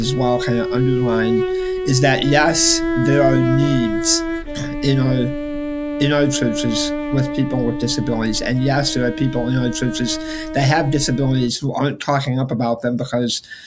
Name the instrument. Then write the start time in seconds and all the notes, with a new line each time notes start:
viola
0.01 F#4
2.22 E4
4.45 D4
8.53 D#4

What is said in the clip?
as well, kind of underline, is that yes, there are needs in our in our churches with people with disabilities. And yes, there are people in our churches that have disabilities who aren't talking up about them because